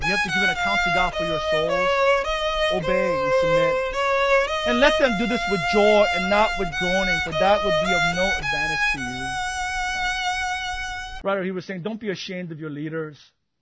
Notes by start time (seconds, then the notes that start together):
0.01 G#5
0.28 F#5
0.55 F5
1.12 D#5
1.68 C#5
2.24 D#5
2.82 C5
3.93 C#5
4.47 D#5
5.05 F5
6.71 F#5
7.32 D#5
7.85 F5
8.13 F#5
8.42 G#5
8.97 F#5